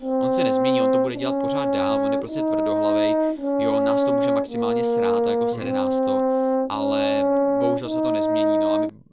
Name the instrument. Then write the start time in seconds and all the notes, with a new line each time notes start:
horn
0.00 C4
1.14 C#4
2.26 D#4
3.36 C#4
4.47 A#3
5.59 C4
6.70 C#4
7.81 D#4